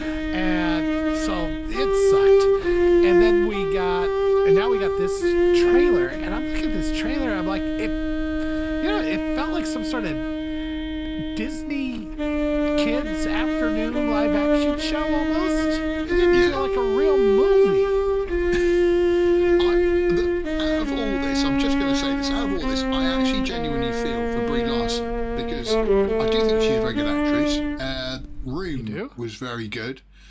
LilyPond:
\new Staff \with { instrumentName = "viola" } { \time 4/4 \tempo 4 = 69 dis'2 g'4 f'4 | g'2 f'4 dis'4~ | dis'1~ | dis'2 d'4 dis'4 |
d'4 dis'4. f'8 g'4~ | g'4 f'2~ f'8 dis'8 | cis'2 c'4 ais4~ | ais4. a16 g16 a4 d'4 | }